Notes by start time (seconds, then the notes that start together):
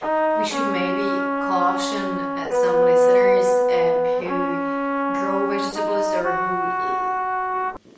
0.02 D#4
0.50 C#4
2.49 B3
4.28 C#4
5.74 D#4
6.24 F#4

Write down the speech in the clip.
We should maybe caution uh, some listeners um, who grow vegetables or who